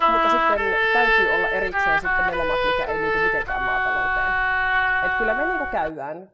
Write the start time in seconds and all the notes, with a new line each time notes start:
0.00 E4
0.56 A4
1.72 G4
2.03 F#4
2.31 B4
2.87 A4
3.46 F#4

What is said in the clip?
Mutta sitten täytyy olla erikseen sitten ne lomat, mikä ei liity mitenkään maatalouteen. Et kyllä me niinku käydään.